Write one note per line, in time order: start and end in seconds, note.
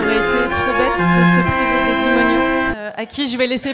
0.00 0.24 C#4
0.00 1.42 F4
0.00 0.50 G#4
0.00 0.49 F5
0.26 0.50 C4
0.49 0.98 A#3
0.49 0.98 C#5
0.49 0.73 G5
0.73 0.85 G#5
0.85 0.97 A#5
0.98 1.45 F3
0.98 2.74 C5
0.98 1.45 G#5
1.42 2.74 C4
1.42 2.73 E4
1.42 2.74 G5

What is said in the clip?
aurait été trop bête de se priver d'Eddie Monio, euh, à qui je vais laisser